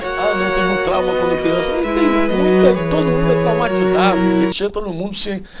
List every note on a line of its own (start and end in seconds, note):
0.00 0.92 A#3
0.00 1.83 F#4
0.00 0.91 C#5
0.00 0.90 F#5
0.90 1.37 B3
0.90 3.65 B4
0.90 1.81 D#5
1.39 1.83 A#3
1.83 2.28 G#3
1.83 2.30 E4
1.83 2.28 E5
2.28 2.76 F#3
2.28 2.74 F#4
2.28 2.73 D#5
2.74 3.66 E3
2.74 3.65 G#4
2.74 4.52 C#5
3.65 4.52 F#3
3.65 4.11 F#4
3.65 4.52 A#4
4.11 4.52 E4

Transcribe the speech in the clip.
Ah, não teve um trauma quando criança. E tem muita. Todo mundo é traumatizado. A gente entra no mundo sem,